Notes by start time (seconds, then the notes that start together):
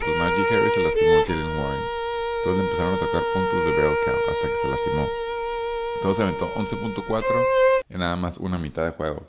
0.00 A#4
0.94 A4
1.27 A#4
7.20 C5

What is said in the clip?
Pues Najee Harris se lastimó Jalen Warren. Entonces le empezaron a tocar puntos de bell cow hasta que se lastimó. Entonces se aventó 11.4 en nada más una mitad de juego.